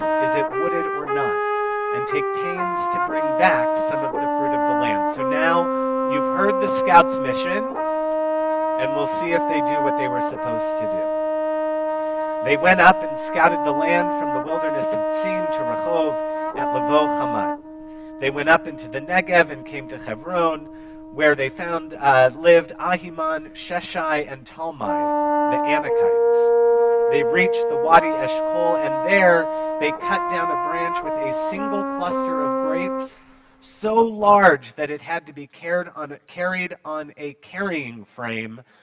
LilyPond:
\new Staff \with { instrumentName = "trombone" } { \time 4/4 \tempo 4 = 58 dis'8 g'8 gis'4 g'8 f'8 dis'4 | d'4 c'2~ c'8 dis'8~ | dis'4 d'4 dis'2~ | dis'4 d'4 dis'2 |
d'4 dis'2.~ | dis'1 | d'4 ais2 dis'4~ | dis'4 f'4 dis'8 cis'8 c'4 | }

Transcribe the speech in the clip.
Is it wooded or not? And take pains to bring back some of the fruit of the land. So now you've heard the scout's mission and we'll see if they do what they were supposed to do. They went up and scouted the land from the wilderness of Tzin to Rehov at Lavo Hamat. They went up into the Negev and came to Hebron, where they found uh, lived Ahiman, Sheshai, and Talmai, the Anakites. They reached the Wadi Eshkol, and there they cut down a branch with a single cluster of grapes so large that it had to be carried on, carried on a carrying frame